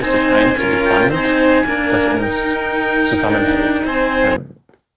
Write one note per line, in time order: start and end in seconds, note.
0.00 0.55 C4
0.00 0.55 D#4
0.00 0.58 C5
0.00 0.82 G#5
0.56 1.08 C#4
0.56 1.10 F4
0.56 1.09 A#4
0.83 1.11 G5
1.08 1.63 C4
1.08 1.65 D#4
1.08 1.64 C5
1.14 2.21 G#5
1.65 2.18 A#3
1.65 2.19 D4
1.65 3.84 A#4
2.18 3.27 D#4
2.18 4.36 D#4
2.18 3.84 G5
3.29 3.83 D4
3.84 4.36 C4
3.84 4.36 C5
3.84 4.36 G#5